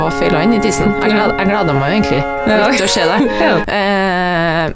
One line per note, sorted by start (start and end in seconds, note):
0.00 1.52 C#3
0.00 1.91 C#4
0.00 1.96 G#4
0.00 2.80 F5
1.52 2.38 C#4
1.97 2.81 G#4
1.97 3.20 C#5
2.38 2.81 C4
2.80 3.23 A#3
2.80 3.23 A#4
2.80 3.23 F#5
3.20 3.64 G#3
3.20 3.64 D#4
3.20 3.63 C5
3.20 3.64 G#5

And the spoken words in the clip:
var feila i tissen. Jeg, gled, jeg gleda meg jo egentlig. Litt å se det. Ja. Eh,